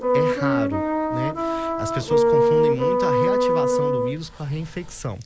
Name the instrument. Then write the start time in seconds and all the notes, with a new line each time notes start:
bassoon
0.00 B3
0.36 C#4
0.69 D#4
1.34 E4
2.08 A#3
2.76 B3